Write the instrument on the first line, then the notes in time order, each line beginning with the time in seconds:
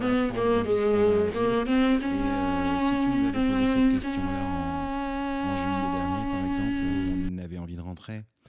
viola
0.00 B3
0.35 A#3
0.65 G#3
1.34 A#3
1.66 C4
2.01 C#4
3.33 C4
4.03 C#4